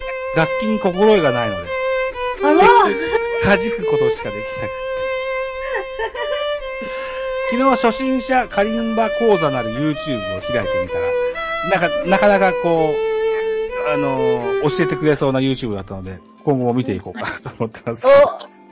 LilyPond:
\new Staff \with { instrumentName = "violin" } { \time 4/4 \tempo 4 = 127 c''2 d''4. c''8~ | c''8 b'8 g'4 ais'2 | a'8. ais'16 c''2.~ | c''4 d''4 c''2~ |
c''2 d''2~ | d''4 dis''4 d''8 c''8 b'4 | e''4 d''8 c''8 b'4 a'4~ | a'4 b'4 a'8 g'8 fis'4 | }